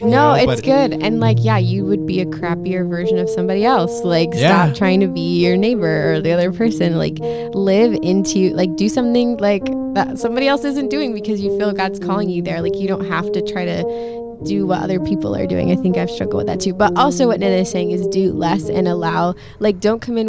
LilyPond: \new Staff \with { instrumentName = "tuba" } { \time 4/4 \tempo 4 = 100 ais4 dis4 ais,4 dis4 | f4 a4 ais2 | c'4 ais8 gis8 g8 f8 dis4 | ais4 dis'2 cis'4 |
c'4 ais4 gis4 g4 | f4 g4 gis4 ais4 | dis4 dis'8 cis'8 c'8 ais8 gis8 fis8 | f4 ais8 gis8 g8 dis8 gis4 | }